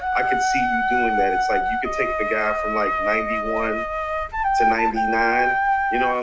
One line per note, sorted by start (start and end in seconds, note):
0.00 1.83 F#5
1.83 4.28 D#5
4.31 4.44 A5
4.44 4.74 G5
4.76 4.92 A5
4.94 6.15 G5